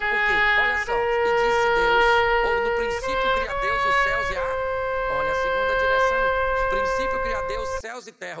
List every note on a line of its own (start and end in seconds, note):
0.00 0.86 G#4
0.87 3.02 A#4
3.02 3.45 C5
3.48 4.35 C#5
4.35 7.81 C5